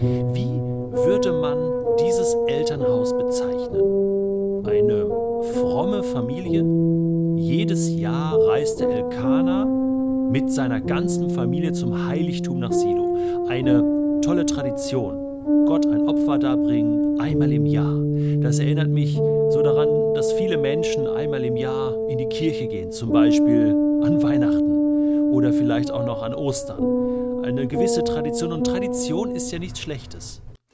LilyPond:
\new Staff \with { instrumentName = "tuba" } { \time 4/4 \tempo 4 = 65 b,4 b4 ais4 b4 | g4 gis8 ais8 b4 e4~ | e4 a8 b8 c'4.~ c'16 f16~ | f4.~ f16 f'4 d'4 cis'16~ |
cis'8. d'2 d4~ d16~ | d8. a2.~ a16~ | a4 d'2. | cis'4 b4 ais4 b4 | }